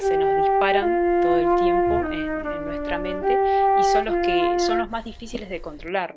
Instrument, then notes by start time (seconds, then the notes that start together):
flute
0.00 G4
0.80 F4
2.02 D#4
2.43 D4
3.22 G4
4.06 F4